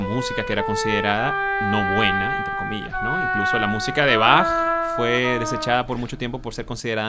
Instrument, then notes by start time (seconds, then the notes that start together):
oboe
0.00 B4
0.56 A4
1.15 G4
2.91 F#4
4.05 E4
5.21 D#4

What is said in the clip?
música que era considerada no buena, entre comillas, ¿no? Incluso la música de Bach fue desechada por mucho tiempo por ser considerada